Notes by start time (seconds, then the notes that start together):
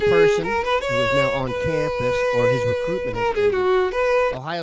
0.00 G#4
0.43 A#4
0.64 B4
0.80 C#5
1.47 B4
3.13 A#4
3.34 G#4
3.52 F#4
3.92 B4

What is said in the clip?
person who is now on campus or his recruitment has ended. Ohio